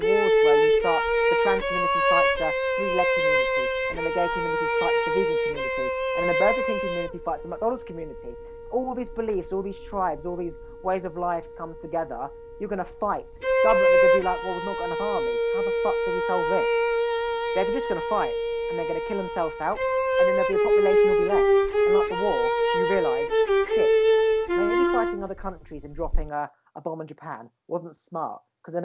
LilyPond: \new Staff \with { instrumentName = "violin" } { \time 4/4 \tempo 4 = 76 a'4 ais'4 cis''4 c''4~ | c''4 ais'2 c''4~ | c''4 ais'2.~ | ais'1~ |
ais'4 c''4 ais'2~ | ais'1~ | ais'4 c''4 gis'4 g'8 gis'8 | ais'4. a'16 g'16 a'4 f'4 | }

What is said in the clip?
wars where you start the trans community fights the three leg community, and then the gay community fights the vegan community, and then the Burger King community fights the McDonald's community. All these beliefs, all these tribes, all these ways of life come together. You're going to fight. Government are going to be like, well, we've not got enough army. How the fuck do we solve this? They're just going to fight, and they're going to kill themselves out, and then there'll be a population will be less. And like the war, you realize, shit, maybe fighting other countries and dropping a, a bomb in Japan wasn't smart because then